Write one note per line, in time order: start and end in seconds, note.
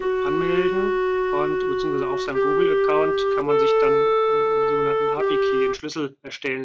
0.00 2.30 F#4
2.31 3.45 G4
3.45 5.17 A4
5.17 5.75 G4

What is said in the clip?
anmelden und beziehungsweise auf seinem Google-Account kann man sich dann einen sogenannten API-Key, einen Schlüssel erstellen